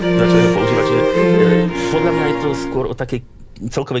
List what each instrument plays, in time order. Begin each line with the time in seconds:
0.00 cello F3, viola F4, violin A#4 D5
0.57 cello D#3, viola G4, violin C5
1.12 cello F3, viola F4, violin A4
1.40 viola D#4
1.67 cello A#2, viola C#4, violin F4 A#4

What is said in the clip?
začali ho používať. Čiže mm-hmm. e, podľa mňa je to skôr o takej celkovej